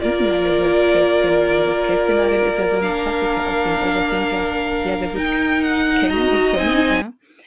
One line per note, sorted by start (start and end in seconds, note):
0.00 5.15 A#3
0.00 2.81 F4
0.00 6.06 A#4
0.00 2.81 D5
2.81 5.14 D4
2.81 5.15 F5
5.14 6.07 D#4
5.14 6.55 D#4
5.14 5.62 G5
5.62 6.09 F#5
6.06 6.56 F#4
6.06 7.00 D#5
6.06 6.56 A#5
6.55 7.02 C4
6.55 7.02 D#4
6.55 7.02 G#5